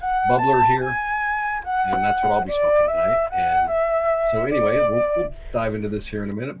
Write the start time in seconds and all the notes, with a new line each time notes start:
0.00 F#5
0.37 A5
0.80 G#5
1.63 F#5
2.48 D5
2.87 E5
3.29 F#5
3.67 E5
4.50 D5